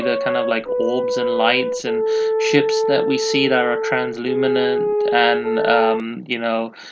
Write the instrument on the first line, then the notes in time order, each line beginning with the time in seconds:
horn
0.00 C#5
0.65 B4
1.84 A4
4.23 G#4
5.43 A4